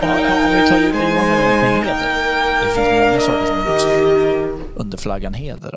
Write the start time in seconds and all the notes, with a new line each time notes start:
0.00 D#4 A#4 G5
0.91 G#3 C5 G#5
1.83 A#3 A#4 G5
2.74 D4 F5
3.17 D#5
3.65 D#3 G4